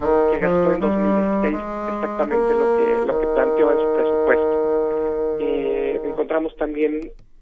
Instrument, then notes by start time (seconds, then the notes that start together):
bassoon
0.00 D#3
0.40 F3
0.79 G3
1.51 G#3
2.29 A#3
3.09 D#3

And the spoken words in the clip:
que gastó en 2016 exactamente lo que lo que planteó en su presupuesto. Eh, encontramos también